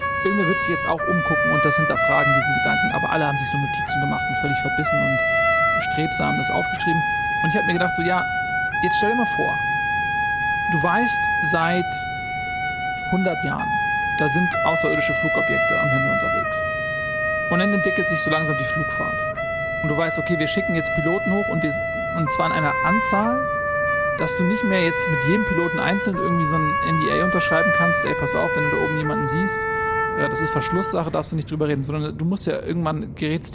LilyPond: \new Staff \with { instrumentName = "trumpet" } { \time 4/4 \tempo 4 = 62 cis''4 d''4 e''8 fis''8 gis''4 | fis''4 e''4 fis''4 gis''4 | fis''4 gis''2. | fis''2 gis''4 e''4~ |
e''4 dis''2. | e''2. c''4 | d''4 b'2 cis''4 | d''4 b'4 a'2 | }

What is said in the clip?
irgendwer wird sich jetzt auch umgucken und das hinterfragen, diesen Gedanken. Aber alle haben sich so Notizen gemacht und völlig verbissen und strebsam das aufgeschrieben. Und ich habe mir gedacht, so ja, jetzt stell dir mal vor, du weißt seit 100 Jahren, da sind außerirdische Flugobjekte am Himmel unterwegs. Und dann entwickelt sich so langsam die Flugfahrt. Und du weißt, okay, wir schicken jetzt Piloten hoch und, wir, und zwar in einer Anzahl, dass du nicht mehr jetzt mit jedem Piloten einzeln irgendwie so ein NDA unterschreiben kannst, ey, pass auf, wenn du da oben jemanden siehst, äh, das ist Verschlusssache, darfst du nicht drüber reden, sondern du musst ja irgendwann gerätst